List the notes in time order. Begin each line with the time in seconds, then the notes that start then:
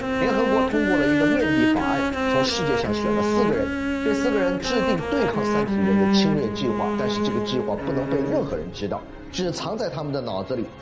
0.00 C4
0.71 D4
1.40 D#4
1.79 C#4
2.13 C4
2.48 A#3
2.86 G#3
3.53 C#4
4.63 C4
4.98 A#3
5.33 G#3
5.66 G3
6.37 G#3
7.77 C#3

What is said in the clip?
联合国通过了一个面壁法案，从世界上选了四个人，这四个人制定对抗三体人的侵略计划，但是这个计划不能被任何人知道，只藏在他们的脑子里。